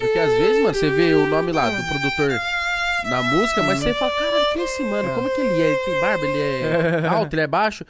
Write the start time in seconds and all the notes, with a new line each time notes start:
0.00 A4
0.73 G4
1.53 G5
2.29 F5
3.04 E5
3.80 D5
4.57 C5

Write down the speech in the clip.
Porque às vezes, mano, você vê o nome lá do produtor na música, mas você fala, caralho, quem é esse mano? É. Como é que ele é? Ele tem barba, ele é, alto, ele é baixo?